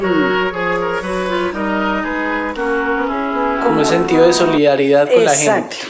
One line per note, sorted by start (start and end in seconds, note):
0.00 0.52 F#3
0.00 0.51 F#4
0.00 0.53 A#4
0.00 1.53 C#5
0.51 1.01 F3
0.51 1.02 G#4
0.51 0.78 G#4
0.81 1.02 A#4
1.01 1.52 F#3
1.01 1.28 F#4
1.01 1.53 B4
1.28 1.52 F4
1.52 2.04 G3
1.52 2.55 D#4
1.52 2.02 A#4
1.52 2.04 D#5
2.02 2.55 G#3
2.02 2.53 G#4
2.02 2.55 B4
2.55 2.93 A#3
2.55 4.09 C#4
2.55 3.06 F#4
2.55 3.09 A#4
2.96 3.09 B3
3.06 3.32 C#4
3.06 4.09 E4
3.06 3.57 G#4
3.32 3.57 B3
3.57 4.09 A3
3.57 4.58 F#4
4.09 4.58 B3
4.09 4.35 B3
4.09 4.58 D#4
4.35 4.58 A3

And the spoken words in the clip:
mm, como, ese sentido de solidaridad con la gente.